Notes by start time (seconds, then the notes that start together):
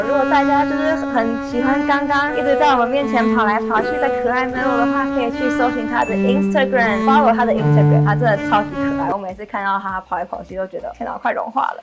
0.00 C#4
1.52 D4
2.27 B3
3.01 A3
3.80 B3
4.57 C#4
5.32 D4
6.06 G3
6.83 A3
7.59 D3
8.35 D4
8.71 C#4